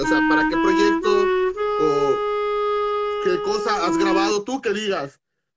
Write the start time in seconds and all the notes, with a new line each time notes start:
0.02 D#4
0.51 E4
1.00 F#4
1.54 G#4
3.82 E4